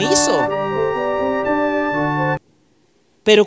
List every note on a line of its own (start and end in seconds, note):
0.00 0.46 D4
0.00 0.49 F#4
0.00 0.70 D5
0.00 0.48 A5
0.46 0.70 G3
0.46 1.92 G4
0.46 1.44 A#5
0.70 0.94 A3
0.70 0.94 C5
0.94 1.18 B3
0.94 2.15 D5
1.19 1.42 C4
1.44 1.91 D4
1.44 2.37 A5
1.91 2.37 D3
1.91 2.37 F#4
2.16 2.37 C5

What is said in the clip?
hizo. Pero